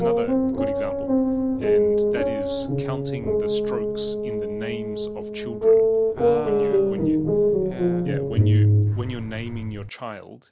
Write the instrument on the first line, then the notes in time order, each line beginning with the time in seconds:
tuba
0.00 A#3
0.27 C4
0.56 C#4
1.07 C4
1.62 G#3
2.16 C#4
2.68 C#3
3.25 G#3
5.61 A3
6.19 A#3
6.44 G#3
6.70 G3
6.98 D#3
7.26 G#3
7.52 F#3
7.78 F3
8.05 C#3
8.35 G#2